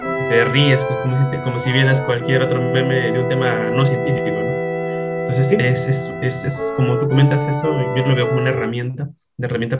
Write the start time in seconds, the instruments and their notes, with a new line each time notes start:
0.00 tuba C4, trombone E4, horn G4, trumpet E5
0.28 tuba B3
0.54 tuba A3, horn C5, trumpet F#5
0.80 trumpet G5
1.08 tuba B3, horn B4, trumpet F#5
1.67 trombone D#4
1.89 horn A4
2.17 tuba E3, trombone B3, horn G4, trumpet E5
6.56 tuba A3, trombone C#4, horn A4
7.09 tuba D3, trombone D4, trumpet F#5
7.62 tuba G3, horn B4, trumpet E5
8.17 tuba A3, trombone C#4, horn A4
8.46 horn G4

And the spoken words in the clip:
te ríes, pues como si, como si vieras cualquier otro meme de un tema no científico, ¿no? Entonces, es, es, es, como tú comentas eso, yo lo veo como una herramienta, una herramienta